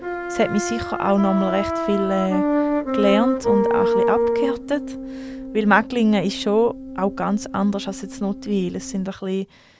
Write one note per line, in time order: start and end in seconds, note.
0.00 1.13 F4
1.16 2.28 E4
2.28 2.84 D4
2.84 3.41 C4
3.43 4.56 A#3
4.56 9.05 C4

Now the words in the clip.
es hat mich sicher auch nochmal recht viel äh, gelernt und auch ein bisschen abgehärtet. Weil Macklingen ist schon auch ganz anders als jetzt Notwil. Es sind ein bisschen